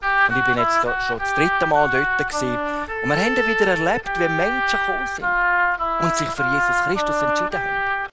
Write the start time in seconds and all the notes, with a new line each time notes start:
0.02 G4
0.29 F#4
0.56 E4
0.86 F#4
1.19 G4
1.74 F#4
2.31 D4
2.87 A4
4.04 G4
5.21 F4
5.78 E4
6.36 F4
6.94 D4
7.50 G4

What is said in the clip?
Und ich bin jetzt schon das dritte Mal dort gewesen. Und wir haben wieder erlebt, wie Menschen gekommen sind und sich für Jesus Christus entschieden haben.